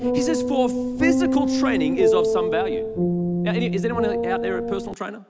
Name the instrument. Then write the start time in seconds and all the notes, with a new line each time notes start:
tuba
0.00 B3
0.99 C4
1.97 A3
2.96 F3
3.93 A#3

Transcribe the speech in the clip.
He says, for physical training is of some value. Now, is anyone out there a personal trainer?